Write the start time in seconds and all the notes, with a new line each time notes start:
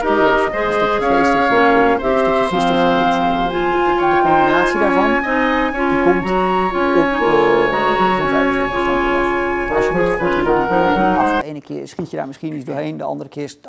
0.00 D#4 G4 A#4 D#5
0.52 G#3 G#4 C5
1.00 C#4 C#5 F5
1.50 A#3 C#4
1.98 C4 G4 C5 E5
2.50 F3 C4 F5
3.49 F4 G#5
3.72 F4
3.97 C#5 G5
4.22 D#4 C5
4.49 G#5
4.74 C#4 C#5
5.22 C4 D#4 D#5
5.72 C#4 F4 C#5
6.22 F#3 F#4 A#5
6.70 C#4 F4 G#5
7.11 D#4
7.19 A#3 F4
7.70 G#3 F#4 A#5
7.98 F#3
8.20 C#4 G#5
8.69 C#3 F4
9.68 D#3 F#4
9.92 F3 G#4
10.18 C#3 F4 B4
10.43 D#3 A#4 F#5
10.68 F3 D#4
10.83 D4
10.94 F#3 D#4
11.18 G#3 C5